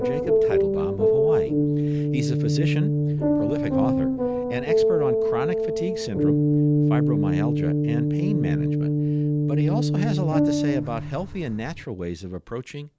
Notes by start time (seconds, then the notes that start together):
0.00 B3
0.26 A3
0.49 G3
0.99 A3
1.47 D3
3.21 D4
3.70 C4
4.18 B3
4.66 A3
6.16 D3
10.31 D4